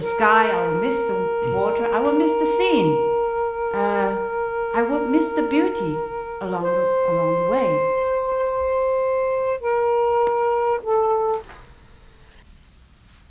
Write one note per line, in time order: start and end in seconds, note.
0.00 6.60 A#4
6.61 9.60 C5
9.60 10.80 A#4
10.82 11.42 A4